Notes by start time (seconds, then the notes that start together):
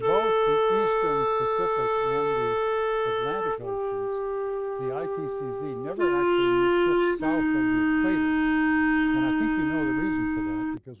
0.00 A4
3.59 G4
5.97 F4
7.18 D#4